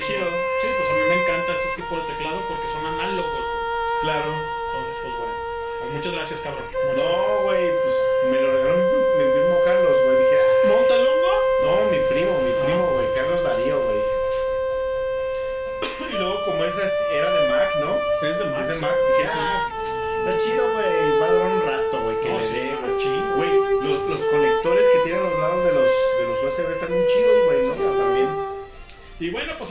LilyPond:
\new Staff \with { instrumentName = "violin" } { \time 4/4 \tempo 4 = 67 c''2 ais'2~ | ais'2.~ ais'8 c''8~ | c''1~ | c''1~ |
c''2 d''2~ | d''4 c''8 ais'8 a'2~ | a'4. g'4. a'8 b'8 | c''2 b'4 g'4 | }